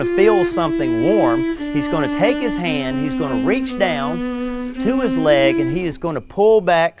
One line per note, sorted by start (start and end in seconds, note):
0.00 0.51 F4
0.51 1.56 E4
1.58 2.63 D4
2.63 3.68 C4
3.68 4.73 B3
4.75 5.27 C4
5.27 5.79 E4